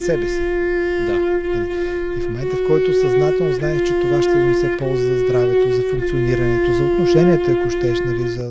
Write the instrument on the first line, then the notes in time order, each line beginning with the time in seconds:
viola
0.01 F4
2.39 F#4
3.60 F4
4.81 F#4
5.99 F4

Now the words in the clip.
себе си. Да. И в момента, в който съзнателно знаеш, че това ще донесе полза за здравето, за функционирането, за отношенията, ако щеш, нали, за,